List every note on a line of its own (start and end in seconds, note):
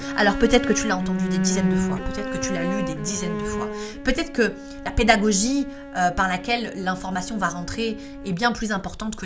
0.00 0.98 C#4
0.98 1.97 F#3
1.98 2.96 C4
2.96 3.93 G#3
3.93 8.33 C#4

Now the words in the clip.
Alors peut-être que tu l'as entendu des dizaines de fois, peut-être que tu l'as lu des dizaines de fois, peut-être que la pédagogie euh, par laquelle l'information va rentrer est bien plus importante que